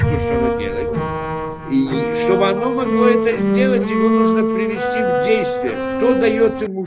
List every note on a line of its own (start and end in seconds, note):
0.01 0.95 A#3
0.95 1.90 D#3
1.93 2.84 A#3
2.84 3.32 A3
3.34 3.81 G3
3.81 4.74 A3
4.74 5.70 B3
5.70 6.65 C4